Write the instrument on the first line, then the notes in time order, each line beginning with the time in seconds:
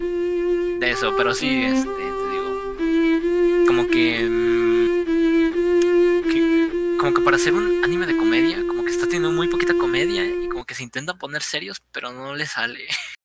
viola
0.00 F4
0.91 G4
1.40 C4
1.84 G4
2.79 E4
3.21 F4
3.89 E4
4.18 F4
5.06 E4
5.53 F4
6.23 E4
6.70 F4
8.07 E4
8.53 F4